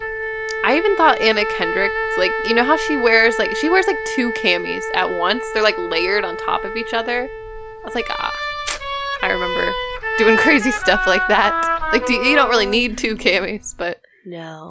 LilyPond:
\new Staff \with { instrumentName = "oboe" } { \time 4/4 \tempo 4 = 150 a'1~ | a'1~ | a'1~ | a'1~ |
a'1 | d''2 cis''4 b'4~ | b'4 a'4. gis'8 fis'4~ | fis'8 e'4 dis'8 b2 | }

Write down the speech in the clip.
I even thought Anna Kendrick, like, you know how she wears, like, she wears like two camis at once? They're like layered on top of each other. I was like, ah, I remember doing crazy stuff like that. Like, do, you don't really need two camis, but No.